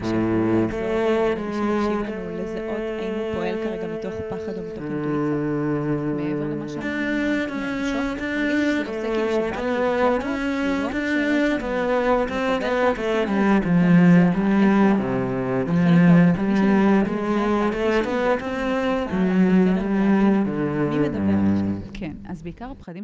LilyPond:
\new Staff \with { instrumentName = "cello" } { \time 4/4 \tempo 4 = 88 a,4 a4 gis4 a4~ | a2. d4~ | d2 d'4 cis'4 | d'4 a4 b4 cis'4 |
d'4 b4 c'8 b8 a8 g8 | f4 g4 c4 f4 | g4 gis4 a8 b8 c'4 | fis4 g4 d4 g,4 | }